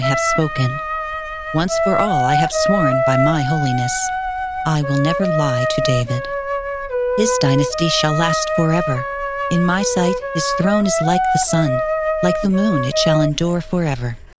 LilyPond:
\new Staff \with { instrumentName = "flute" } { \time 4/4 \tempo 4 = 144 e''4 dis''2. | e''4 fis''4 dis''4 e''4 | fis''2.~ fis''8 cis''8~ | cis''8 dis''2 cis''4.~ |
cis''8 b'2 dis''4.~ | dis''4. cis''2 b'8~ | b'8 cis''4 dis''8 e''8 fis''4 e''8 | dis''2 cis''4 dis''4 | }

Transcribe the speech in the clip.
have spoken. Once for all, I have sworn by my holiness. I will never lie to David. His dynasty shall last forever. In my sight, his throne is like the sun. Like the moon, it shall endure forever,